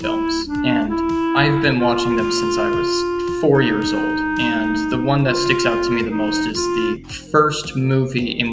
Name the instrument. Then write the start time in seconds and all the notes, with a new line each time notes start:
clarinet
0.00 E4
0.45 D4
0.87 E4
1.77 F4
3.49 D#4
5.25 F4
6.08 D#4
6.53 F4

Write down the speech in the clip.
films. And I've been watching them since I was four years old. And the one that sticks out to me the most is the first movie in